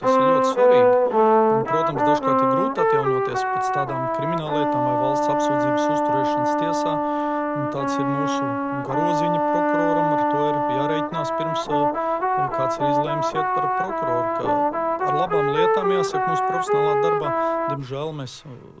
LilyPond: \new Staff \with { instrumentName = "trombone" } { \time 4/4 \tempo 4 = 108 c'4 b4 a4 e'8 d'8 | c'4 a'8 g'8 fis'4 e'4 | d'1~ | d'2 cis'2 |
d'1 | e'4 d'8 e'8 fis'8 e'8 d'8 e'8 | fis'4 e'4 d'8 e'8 fis'8 gis'8 | a'8 g'8 fis'4 gis'4 e'4 | }